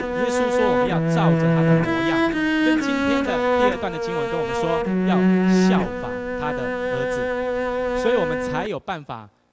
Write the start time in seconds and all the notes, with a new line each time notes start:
0.00 B3
0.90 E3
1.85 E4
2.32 D#4
2.79 C#4
3.25 B3
3.72 A#3
4.85 F#3
5.83 B3